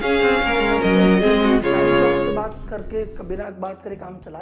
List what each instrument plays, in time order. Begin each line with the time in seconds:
0.00 viola C#4, cello C#4, violin G#4 F5
0.22 cello C4
0.42 cello A#3, violin A#4
0.59 cello G#3
0.81 cello F#3, violin D#5
1.20 cello G#3, viola C4, violin G#4
1.43 violin F#4
1.61 cello C#3, viola G#3, violin F4 C#5